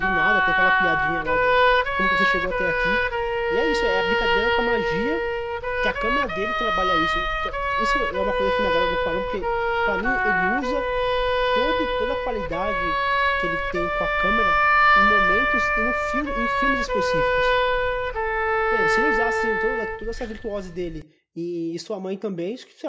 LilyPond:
\new Staff \with { instrumentName = "oboe" } { \time 4/4 \tempo 4 = 96 fis'2 b'4 cis''4 | b'4 ais'2.~ | ais'4 b'8 cis''8 dis''2 | cis''4 b'2 ais'4 |
fis'4 b'2. | cis''2 d''2~ | d''2 cis''4 b'4~ | b'4 a'2. | }